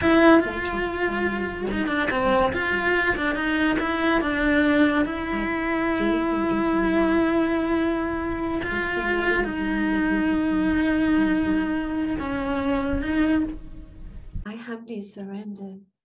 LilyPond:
\new Staff \with { instrumentName = "cello" } { \time 4/4 \tempo 4 = 143 e'4 f'2. | dis'8 d'8 c'4 f'4. d'8 | dis'4 e'4 d'2 | e'1~ |
e'1~ | e'8 f'2 dis'4.~ | dis'1~ | dis'4 cis'2 dis'4 | }